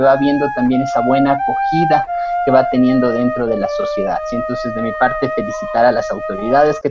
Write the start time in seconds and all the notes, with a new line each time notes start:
0.00 G#5
0.71 F5
1.37 G5
2.06 F5
2.73 D#5
3.45 D5
4.08 D#5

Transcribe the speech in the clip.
va viendo también esa buena acogida que va teniendo dentro de la sociedad. ¿sí? Entonces de mi parte felicitar a las autoridades que